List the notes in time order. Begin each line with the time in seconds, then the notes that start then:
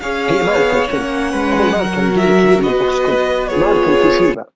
0.00 C#4 G#4 C#5 F5
0.43 B3
0.89 A#3 C#4 F#5
1.31 G#3 B4
1.74 F#3 F#4 A#4
2.16 E5
2.62 B3 B4 D#5
3.47 F4 G#4 C#5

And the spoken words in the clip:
هي مالكة للشركة. أبل مالكة لجزء كبير من فوكس كون مالكة لتوشيبا.